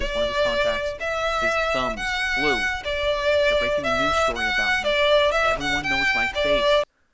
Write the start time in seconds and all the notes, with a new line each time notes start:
0.00 D5
1.00 E5
1.96 F#5
2.84 D5
3.83 E5
4.35 F#5
4.84 D5
5.31 E5
5.60 F#5
5.83 G5
6.34 D5